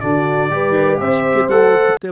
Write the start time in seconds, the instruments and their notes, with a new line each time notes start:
0.00 tuba D3, trombone D4, horn F#4, trumpet D5
0.50 tuba G3, trombone G4, horn B4
0.99 tuba C4, horn C5, trumpet E5
1.49 tuba A3, trombone A4, trumpet F#5